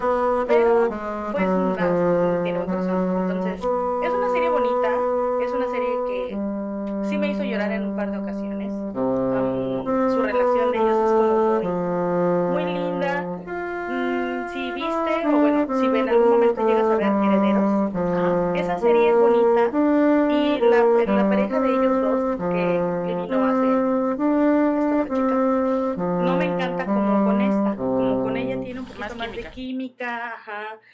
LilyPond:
\new Staff \with { instrumentName = "bassoon" } { \time 4/4 \tempo 4 = 67 b8 ais8 gis8 fis8 f4 fis4 | b2. g4~ | g2 c4 c'8 b8 | a4 f2 f'4~ |
f'8 e'8 d'8 c'8 ais8 a8 g4 | f4 ais4 d'4 ais8 g8 | c'4 f4 c'4 d'4 | c'4 f4 g4 c4 | }